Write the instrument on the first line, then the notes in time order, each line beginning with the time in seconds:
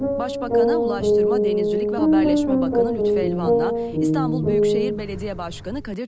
tuba
0.00 C#4
0.50 A#3
1.00 G#3
1.97 D#4
2.23 D4
2.46 C4
2.72 A#3
2.97 G#3
3.21 F3
3.44 A#3
3.93 D#3
4.44 G#3